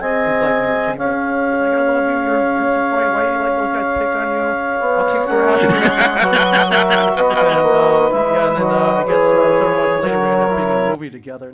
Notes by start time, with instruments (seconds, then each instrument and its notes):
0.00 bassoon C4, trombone G#4, saxophone D#5, clarinet G#5
0.96 bassoon C#4, saxophone C#5, clarinet F5
4.80 bassoon B3
5.23 bassoon A#3, trombone C#4, clarinet F#5
5.73 bassoon G#3
6.20 bassoon F#3, trombone F#4, saxophone B4
6.67 saxophone A#4, clarinet E5
7.14 bassoon B3, saxophone B4, clarinet D#5
7.62 bassoon A#3
8.11 bassoon G#3, trombone E4, clarinet E5
8.55 bassoon F#3, trombone F#4, clarinet D#5
9.05 bassoon E3, trombone G#4, clarinet C#5
10.02 bassoon F#3, trombone F#4, saxophone A#4
10.50 trombone E4